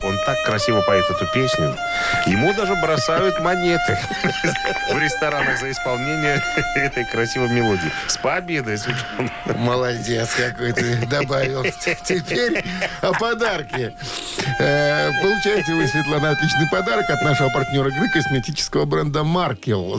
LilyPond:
\new Staff \with { instrumentName = "violin" } { \time 4/4 \tempo 4 = 104 dis''4 d''4 dis''4 f''4 | g''8 f''8 dis''4 f''4 g''4~ | g''2 f''2 | g''2 f''2~ |
f''1~ | f''1~ | f''4 g''2 gis''4 | g''4 f''2 g''4 | }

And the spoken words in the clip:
он так красиво поет эту песню. Ему даже бросают монеты в ресторанах за исполнение этой красивой мелодии. С победой. Молодец какой ты добавил. Теперь о подарке. Э, Получаете вы, Светлана, отличный подарок от нашего партнера игры косметического бренда Маркел.